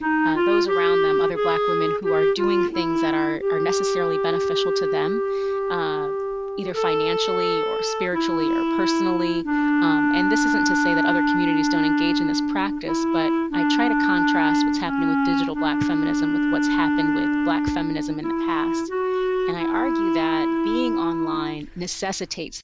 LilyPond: \new Staff \with { instrumentName = "clarinet" } { \time 4/4 \tempo 4 = 89 dis'8 f'8 g'4 gis'4 g'8 f'8 | e'4 g'2.~ | g'2 a'2 | e'2 d'2~ |
d'2. e'4 | d'2 cis'4 d'4~ | d'2. e'4 | fis'4 e'2. | }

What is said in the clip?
uh, those around them, other Black women who are doing things that are are necessarily beneficial to them. Uh, either financially or spiritually or personally. Um, and this isn't to say that other communities don't engage in this practice, but I try to contrast what's happening with digital Black feminism with what's happened with Black feminism in the past. And I argue that being online necessitates